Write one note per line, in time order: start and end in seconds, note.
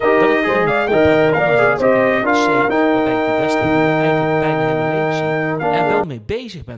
0.00 0.47 D#4
0.00 0.43 G4
0.00 0.44 A#4
0.00 0.67 D#5
0.43 0.91 G#3
0.43 0.88 G#4
0.43 0.67 C5
0.67 0.90 D5
0.67 0.87 F5
0.87 1.33 D#3
0.87 1.57 A#4
0.87 1.35 D#5
0.87 1.32 G5
1.33 1.78 A#3
1.33 1.77 D5
1.33 1.78 F5
1.57 1.80 G#4
1.77 2.22 C4
1.77 2.24 G4
1.77 2.22 C5
1.77 2.26 D#5
2.22 2.67 D4
2.22 2.69 F4
2.22 5.81 A#4
2.22 2.69 F5
2.68 3.58 D#4
2.68 5.61 D#4
2.68 5.58 G5
3.61 5.60 D#3
5.58 6.04 A#3
5.58 6.04 D4
5.58 6.03 F5
5.82 6.04 G#4